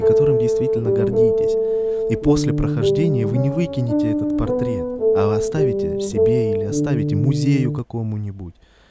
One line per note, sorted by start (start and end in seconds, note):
0.00 0.81 A3
0.84 1.11 G3
1.12 2.22 A3
2.22 2.78 D3
2.79 3.33 G3
3.33 3.88 C#4
3.88 4.43 D4
4.46 4.98 B3
4.98 5.54 A3
5.55 6.11 G3
6.14 6.68 A3
6.68 7.79 D3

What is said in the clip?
и которым действительно гордитесь. И после прохождения вы не выкинете этот портрет, а оставите себе или оставите музею какому-нибудь,